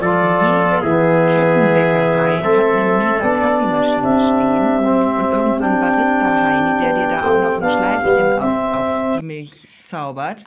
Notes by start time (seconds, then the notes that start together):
0.00 F3 F4 A4 D5
0.81 E3 B3 G#4 E5
2.41 A3 C4 A4
3.22 B3 D4 D5
3.60 G4
4.02 C4 E5
4.85 C4
5.60 D4 G5
6.80 B3
7.22 A3 C4
7.60 B3 D4 F5
8.02 G3 B3
8.39 C4 E5